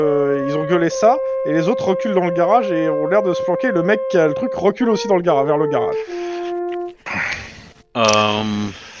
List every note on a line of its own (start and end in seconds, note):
0.00 0.87 C#5
0.89 4.79 C5
4.79 5.23 A#4
5.26 6.07 A4
6.07 6.94 F4